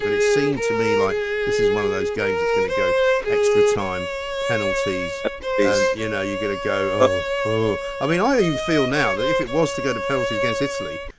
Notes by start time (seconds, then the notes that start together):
0.00 G#4
0.56 A#4
1.08 G#4
2.18 A#4
2.68 C5
3.24 G#4
3.78 C#5
5.42 C5
5.96 C#5
8.38 D#5
8.93 C#5
9.17 C5
9.46 C#5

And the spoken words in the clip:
But it seemed to me like this is one of those games that's going to go extra time, penalties, and you know you're going to go oh oh. I mean, I even feel now that if it was to go to penalties against Italy,